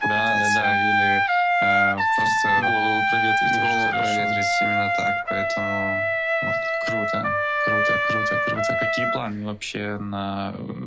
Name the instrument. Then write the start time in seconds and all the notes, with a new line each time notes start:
trumpet
0.00 G#5
0.63 G5
1.28 F5
1.97 A5
2.62 G5
3.92 F5
5.26 E5
7.23 D5
8.55 E5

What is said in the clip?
покататься да, да, да. или э, просто... Голову проветрить. Голову проветрить, именно так. Поэтому вот. Круто. Круто, круто, круто. Какие планы вообще на,